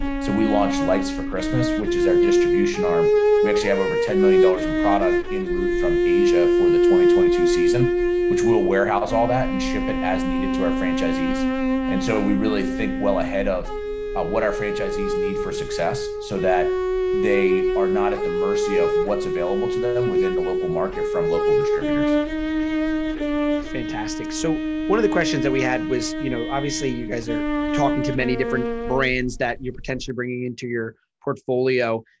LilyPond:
\new Staff \with { instrumentName = "viola" } { \time 4/4 \tempo 4 = 66 cis'4. dis'8 f'4 gis'4 | ais'8 fis'8 dis'8 f'16 fis'16 f'2~ | f'2 c'2~ | c'2. gis'4~ |
gis'2 fis'2 | gis'4 fis'2 gis'4 | d'8 dis'4 d'8 dis'2~ | dis'2 d'4 ais4 | }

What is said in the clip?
So we launched Lights for Christmas, which is our distribution arm. We actually have over $10 million in product en route from Asia for the 2022 season, which we'll warehouse all that and ship it as needed to our franchisees. And so we really think well ahead of uh, what our franchisees need for success so that they are not at the mercy of what's available to them within the local market from local distributors. It's fantastic. So one of the questions that we had was, you know, obviously you guys are talking to many different brands that you're potentially bringing into your portfolio.